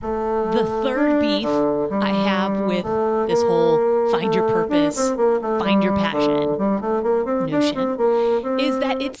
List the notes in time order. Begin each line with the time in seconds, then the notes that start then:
0.01 A3
0.94 D4
1.41 D3
1.89 G3
2.82 A3
3.28 A#3
4.20 A3
4.68 D4
4.96 C4
5.16 A#3
5.41 A3
5.62 G3
6.11 D3
6.58 G3
6.80 A3
7.02 A#3
7.24 C4
7.51 D4
7.74 C4
7.97 A#3
8.42 C4